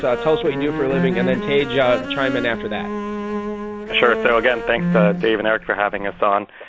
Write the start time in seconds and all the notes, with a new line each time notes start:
0.00 A#3
0.47 C#3
0.67 D#3
0.92 F3
1.10 F#3
1.35 G#3
1.61 A#3
1.81 C4
2.04 C#4
2.51 G#3
3.87 A3
4.32 A#3
4.76 F3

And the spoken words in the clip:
Uh, tell us what you do for a living, and then Tage uh, chime in after that. Sure. So again, thanks to Dave and Eric for having us on.